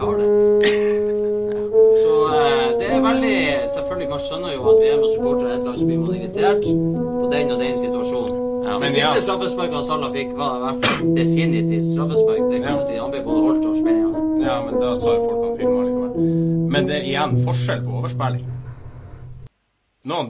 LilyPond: \new Staff \with { instrumentName = "tuba" } { \time 4/4 \tempo 4 = 104 gis2. a4 | ais4 c'4 cis'2 | a4 b4 e8 fis8 gis8 e8 | b1~ |
b2. e4~ | e4 a8 b8 cis'4 dis'4 | e'8 dis'8 cis'8 b8 ais4 b4 | e4 fis4 b,2 | }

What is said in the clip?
har det. Så eh, det er veldig Selvfølgelig, man skjønner jo at er man supporter av ett lag, så blir man irritert på den og den situasjonen. Ja. men, Men siste ja. straffesparket Salah fikk, var i hvert fall definitivt straffespark. Det kan Ja. man si. Han ble både holdt og spennende. Ja, men da sa jo folk han filma likevel. Men det er igjen forskjell på overspilling. Noen